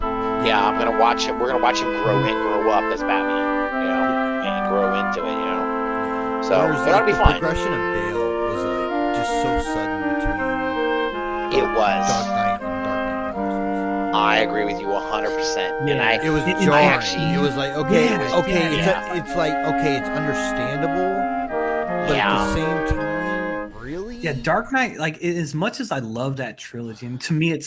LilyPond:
<<
  \new Staff \with { instrumentName = "flute" } { \time 4/4 \tempo 4 = 81 a'2 b'4 c''4 | d''4 e''4 d''4 c''4~ | c''2. d''8 dis''8 | f''4 g''2 gis''4 |
g''8 f''8 dis''4 f''2 | g''1~ | g''4 gis''4 f''4 dis''4 | f''4 dis''4 cis''4 c''4 | }
  \new Staff \with { instrumentName = "oboe" } { \time 4/4 e'2 b'4. a'8 | g'2~ g'8 f'8 e'4~ | e'4 f'4 a'4 ais'4~ | ais'2 c''4. d''8 |
dis''8 d''8 c''4 ais'2~ | ais'1 | c''2 gis'2~ | gis'4 g'8 gis'8 ais'8 g'8 gis'4 | }
  \new Staff \with { instrumentName = "clarinet" } { \time 4/4 c'2 e'2 | d'4 c'4 b4 c'4~ | c'2 f'2~ | f'8 d'8 dis'2 f'4 |
ais4 c'4 d'2 | dis'1~ | dis'2 cis'4 c'4 | cis'8 c'8 ais4 dis'2 | }
  \new Staff \with { instrumentName = "bassoon" } { \time 4/4 a,4 a4 gis4 a4 | b4 c'4 g4 a4~ | a2 f4 ais8 c'8 | d'8 ais8 dis'8 d'8 c'8 ais8 gis4 |
g4 gis4 g4 f4 | dis2 dis'4 cis'4 | c'4 gis4 cis'4 gis4 | cis4 dis8 f8 g8 dis8 gis4 | }
>>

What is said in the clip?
Yeah, I'm gonna watch it. We're gonna watch him grow Mhm. in, grow up as Batman. You know, Yeah, and, and grow into it. You know, Yeah. So, Whereas it ought like to be the fine. progression of Bale was like just so sudden between it was. Dark Knight and Dark Knight Rises. I agree with you 100. percent And I, It was It- it- jarring. actually- it was like okay, Yeah, okay, yeah, it's, it's like okay, it's understandable, but yeah, at the same time, really, yeah. Dark Knight, like i- as much as I love that trilogy, and to me, it's